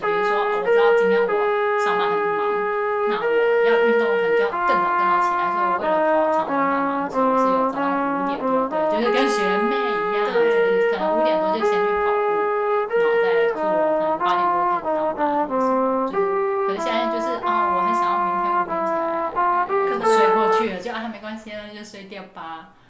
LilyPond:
\new Staff \with { instrumentName = "trombone" } { \time 4/4 \tempo 4 = 93 gis'4 ais'4 gis'2~ | gis'4 ais'2 f'4~ | f'4 dis'4 cis'4 c'4 | cis'4 c'8 dis'8 gis'2 |
ais'4 dis'4 gis'2 | ais'4 dis'4 f'4 dis'8 d'8 | c'4 g'4 e'4 f'4~ | f'4 e'4 f'8 g'8 a'4 | }